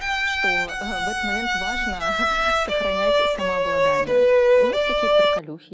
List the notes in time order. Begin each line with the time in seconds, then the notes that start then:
0.00 G5
0.68 F#5
1.99 E5
2.68 D5
3.38 C#5
4.06 B4
4.72 D5